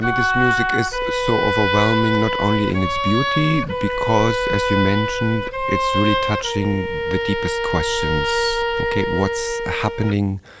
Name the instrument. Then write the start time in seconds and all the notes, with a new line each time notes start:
oboe
0.01 F#4
0.91 B4
2.73 C#5
3.68 B4
5.51 C5
6.43 A#4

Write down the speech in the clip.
mean, this music is so overwhelming, not only in its beauty, because, as you mentioned, it's really touching the deepest questions. Okay, what's happening